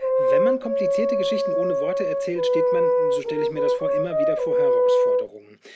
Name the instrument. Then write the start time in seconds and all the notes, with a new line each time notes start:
horn
0.00 C5
0.60 C#5
2.34 B4
3.24 A#4
3.54 B4
3.78 C#5
4.09 D#5
4.37 B4